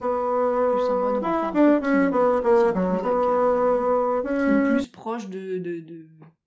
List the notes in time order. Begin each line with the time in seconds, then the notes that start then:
0.01 B3
1.21 E4
1.53 D4
1.80 C#4
2.11 B3
2.43 A#3
2.74 F#3
3.01 B3
4.23 C#4